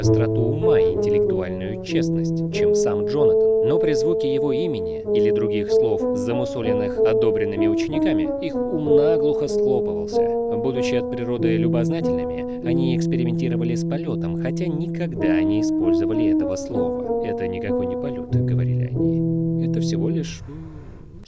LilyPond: \new Staff \with { instrumentName = "tuba" } { \time 4/4 \tempo 4 = 95 a,4 a8 gis8 fis4 e4 | gis4 a2. | gis4 a8 b8 cis'8 b8 a4 | e'8 dis'8 cis'8 b8 a4 gis4 |
ais4 b4 e4 b4 | e1 | dis'4 e'8 dis'8 cis'8 b8 ais4 | b4 b,4 e2 | }